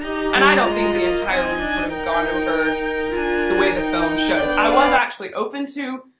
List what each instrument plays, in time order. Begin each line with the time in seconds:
0.00 cello D#4, viola G4, violin D#5 A#5
0.35 cello G3
0.62 cello G#3, viola F4
0.97 cello A#3
1.27 cello C4, viola D#4, violin G#5
1.58 cello D4
1.88 cello D#4, violin A#4 G5
3.10 cello D4, viola F4, violin G#5
3.75 viola D#4, cello D#4, violin G5
4.36 cello B3, viola D4, violin D5
4.71 violin F5